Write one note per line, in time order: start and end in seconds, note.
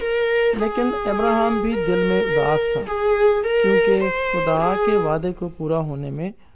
0.00 0.57 A#4
0.59 1.71 G#4
1.71 2.86 A#4
2.87 3.43 G#4
3.43 4.00 A#4
4.00 4.57 C5
4.60 5.17 G#4